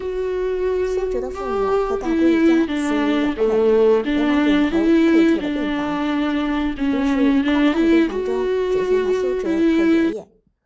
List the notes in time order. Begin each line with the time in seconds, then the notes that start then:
0.00 F#4
1.34 G4
2.04 E4
2.68 D4
3.36 A3
4.04 D4
4.71 E4
5.40 D4
6.77 C#4
7.43 D4
7.74 E4
8.10 F#4
9.45 E4